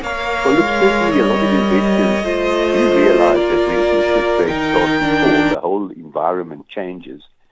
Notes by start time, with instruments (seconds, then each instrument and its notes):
0.00 cello A#3, viola A#4, violin C#5 F5
0.58 cello G#3
1.12 cello G3, violin D#5
2.22 cello A3, viola F4, violin C5
3.33 cello A#3, violin A#4 D5
4.47 cello D#3, viola D#4, violin G5
5.00 viola D4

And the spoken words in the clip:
Well, look, certainly a lot of investors do realize that when interest rates start to fall, the whole environment changes.